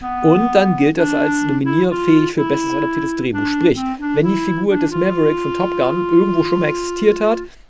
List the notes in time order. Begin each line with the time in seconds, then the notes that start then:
0.01 B3
0.95 D4
1.62 E4
1.88 F4
2.34 E4
3.30 D4
3.73 C4
3.98 D4
4.21 E4
4.67 D4
4.90 F4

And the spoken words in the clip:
Und dann gilt das als nominierfähig für bestes adaptiertes Drehbuch. Sprich, wenn die Figur des Maverick von Top Gun irgendwo schon mal existiert hat,